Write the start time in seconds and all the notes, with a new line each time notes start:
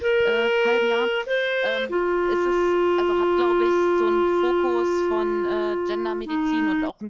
0.00 A#4
1.26 C5
1.89 F4
6.25 D#4